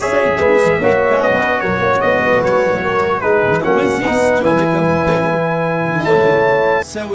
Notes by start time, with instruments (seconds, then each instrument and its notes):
0.00 tuba C#4, trombone G#4, horn C#5, trumpet E5
0.38 tuba G#3, horn B4
0.79 tuba A#3, trombone F#4, horn C#5
1.21 tuba B3, trumpet D#5
1.40 horn B4
1.60 tuba F#3, horn A#4, trumpet C#5
1.79 tuba A#3, horn C#5
2.01 tuba B3, trumpet D#5
2.20 horn B4
2.43 tuba F#3, trumpet C#5
2.81 horn A#4
3.21 tuba G#3, trombone D#4, horn G#4, trumpet B4
3.61 tuba A#3, trombone C#4, horn F#4, trumpet F#5
4.00 tuba B3, trombone D#4, horn B4
4.41 tuba E3, trombone E4, trumpet G#5
6.04 tuba A3, horn C#5, trumpet A5